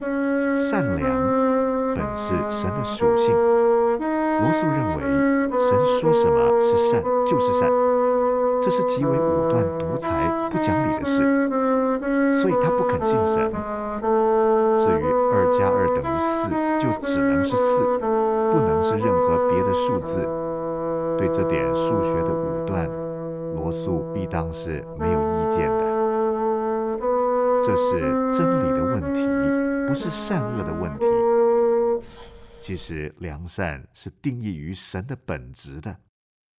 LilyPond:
\new Staff \with { instrumentName = "bassoon" } { \time 4/4 \tempo 4 = 60 cis'4 c'4 gis4 ais4 | dis'4 cis'8 b8 ais4 b4~ | b4 e4 e'8 dis'8 cis'8 c'8 | cis'8 b8 a8 gis8 a4 b4 |
e'8 dis'8 cis'8 b8 a4 b4 | e1~ | e4 a2 b4 | c'4 cis'4 gis4 ais4 | }